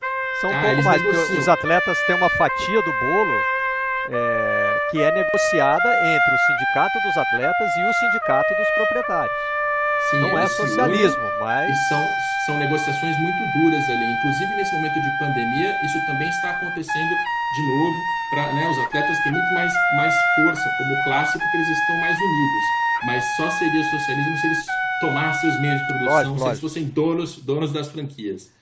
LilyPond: \new Staff \with { instrumentName = "trumpet" } { \time 4/4 \tempo 4 = 73 c''2 d''4 c''4~ | c''4 d''4 dis''4 f''4 | g''4 f''4 dis''4 d''4~ | d''2 g''2~ |
g''1~ | g''8 gis''8 ais''2 gis''8 fis''8 | f''4 fis''4 gis''4 ais''4 | gis''2 fis''2 | }